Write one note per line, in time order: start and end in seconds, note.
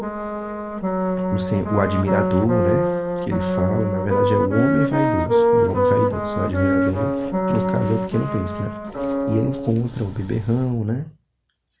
0.00 0.81 G#3
0.81 1.62 F#3
1.64 2.05 G#3
2.05 2.46 F#3
2.47 3.28 F3
3.30 4.07 F#3
4.07 4.48 B3
4.49 4.89 C#4
4.91 5.28 D#4
5.28 5.69 A#3
5.73 6.10 B3
6.10 6.50 G#3
6.52 6.91 C#4
6.91 7.31 C#3
7.31 8.10 F#3
8.10 8.92 G#3
8.93 9.74 C#3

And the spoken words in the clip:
o, o admirador, né? Que ele fala, na verdade é o homem vaidoso, o homem vaidoso. O admirador, no caso, é o pequeno príncipe, né? E ele encontra o beberrão, né?